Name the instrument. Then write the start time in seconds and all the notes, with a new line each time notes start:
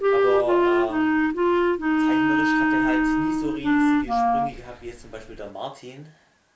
clarinet
0.00 G4
0.44 F4
0.87 D#4
1.33 F4
1.78 D#4
3.61 D4
4.05 A#3